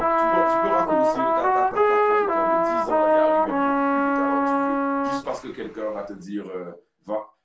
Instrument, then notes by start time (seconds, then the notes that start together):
trombone
0.00 E4
0.87 D#4
1.15 E4
1.42 F#4
1.76 G#4
2.28 E4
2.89 D#4
3.49 C#4